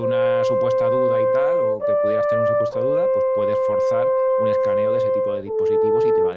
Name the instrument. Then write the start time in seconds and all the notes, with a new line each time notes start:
horn
0.00 C5
1.80 D5
2.72 C5
5.46 A4